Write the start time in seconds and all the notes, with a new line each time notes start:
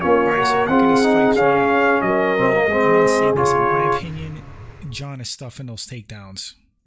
0.00 A#3 C#4 F4 C#5
0.34 F#4 A#4
0.66 C4 F4 G#4 F#5
1.03 D#4
1.34 C#4 F5
2.01 F#3 A#4 D#5
2.37 C4
2.53 A#3
2.66 G#3 C4 G#4
3.33 C#3 F4 C#5